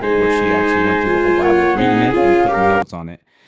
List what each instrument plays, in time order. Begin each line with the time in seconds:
0.00 tuba G#3, viola D#4, trumpet C5, flute G#5
1.05 viola F4
1.40 tuba A#3, trumpet C#5, flute F#5
1.76 tuba C4, viola D#4, trumpet G#4
2.11 tuba C#4, viola F4, flute F5
2.47 viola G4, trumpet A#4